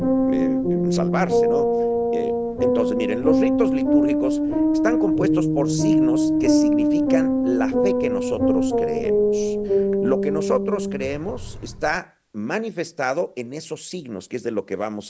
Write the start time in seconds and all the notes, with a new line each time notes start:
0.00 C4
0.63 F3
1.28 A#3
2.58 B3
3.23 C4
3.85 D4
4.51 D#4
5.17 D#3
5.78 D#4
6.44 D4
7.06 C4
7.72 B3
8.39 C4
8.70 A#3
9.02 G#3
9.67 G3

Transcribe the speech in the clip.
eh, salvarse, ¿no? entonces, miren, los ritos litúrgicos están compuestos por signos que significan la fe que nosotros creemos. Lo que nosotros creemos está manifestado en esos signos, que es de lo que vamos